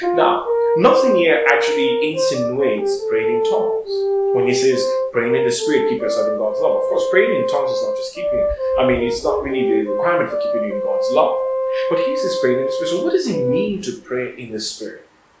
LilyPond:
\new Staff \with { instrumentName = "horn" } { \time 4/4 \tempo 4 = 140 f'4 ais'4 c''4 ais'4~ | ais'4 c''8 d''8 c''8 g'8 a'4~ | a'4 g'2 c''4 | ais'4 a'4 d''4 c''4~ |
c''2. d''4 | c''4 ais'8 gis'8 g'4 c''4 | d''4 c''2.~ | c''2. b'4 | }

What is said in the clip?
Now, nothing here actually insinuates praying in tongues. When he says praying in the Spirit, keep yourself in God's love. Of course, praying in tongues is not just keeping. I mean, it's not really the requirement for keeping you in God's love. But he says praying in the Spirit. So, what does it mean to pray in the Spirit?